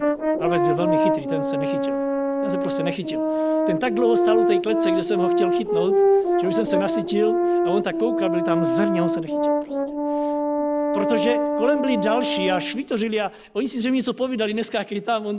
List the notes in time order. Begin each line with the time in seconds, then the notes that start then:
0.00 D4
0.19 D#4
0.41 F4
0.78 D#4
1.19 C#4
3.02 D#4
3.84 F4
4.64 E4
5.04 F4
5.65 G#4
5.84 G4
6.23 F4
6.44 E4
6.65 D4
6.84 E4
7.05 F4
7.88 E4
9.26 D4
9.68 C#4
9.86 D4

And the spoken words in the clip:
Vrabec byl velmi chytrý, ten se nechytil. Ten se prostě nechytil. Ten tak dlouho stál u té klece, kde jsem ho chtěl chytnout, že už jsem se nasytil a on tak koukal, byli tam zrně, on se nechytil prostě. Protože kolem byli další a švitořili a oni si zřejmě něco povídali, neskákej tam, on